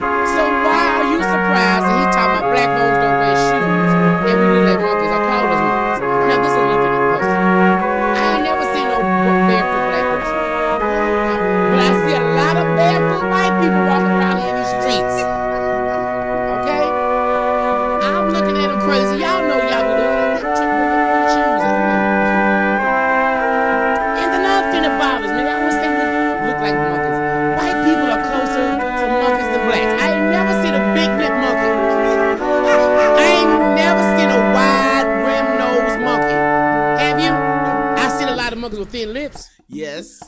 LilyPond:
<<
  \new Staff \with { instrumentName = "flute" } { \time 4/4 \tempo 4 = 50 cis''4. dis''8 f''4 dis''4~ | dis''4 cis''2. | dis''2 cis''2 | dis''2 d''2 |
e''4 fis''4 g''2~ | g''4 fis''2.~ | fis''4 e''2 d''4 | e''2 fis''2 | }
  \new Staff \with { instrumentName = "trumpet" } { \time 4/4 gis'4 ais'8 c''8 cis''2 | c''4 gis'4 ais'8 b'8 cis''4~ | cis''4 b'2 ais'4 | b'1 |
c''8 b'8 a'4 b'4 c''8 ais'8 | a'1 | b'2 a'8 g'8 fis'4 | b'4 a'2. | }
  \new Staff \with { instrumentName = "trombone" } { \time 4/4 f'4 fis'4 gis'4. ais'8 | gis'8 fis'8 f'4 fis'2~ | fis'8 dis'8 gis'2 fis'4~ | fis'2. g'4~ |
g'4 d'2 e'4~ | e'4 d'2.~ | d'2 cis'4 d'4~ | d'4 cis'4 d'4 cis'4 | }
  \new Staff \with { instrumentName = "cello" } { \time 4/4 cis'4 fis4 cis4 f8 fis8 | gis4 cis4 fis8 gis8 ais8 fis8 | b8 ais8 gis8 fis8 e4 fis4 | b,2 b4 g4 |
c'4 d'4 g4 c'4 | cis'4 d'4 d4 d'8 cis'8 | b8 a8 g4 a4 b8 a8 | g4 a4 d2 | }
>>